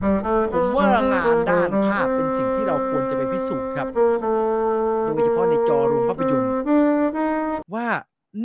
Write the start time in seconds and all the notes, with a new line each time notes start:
0.01 G3
0.22 A3
0.51 B3
0.78 G3
0.97 C4
1.22 A#3
1.45 F3
1.70 G3
1.96 C4
3.94 A#3
4.20 A3
5.15 A#3
6.17 C4
6.64 D4
7.12 D#4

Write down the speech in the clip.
ผมว่างานด้านภาพเป็นสิ่งที่เราควรจะไปพิสูจน์ครับโดยเฉพาะในจอโรงภาพยนตร์ว่า